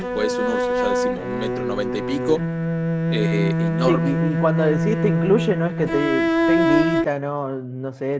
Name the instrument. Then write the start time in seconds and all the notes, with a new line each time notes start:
cello
0.00 B3
1.17 B2
2.37 E3
5.87 E4